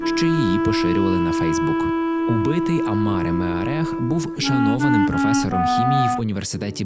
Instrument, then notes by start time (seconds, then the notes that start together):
clarinet
0.00 E4
4.40 C#4
4.77 D4
5.09 C#4
5.48 B3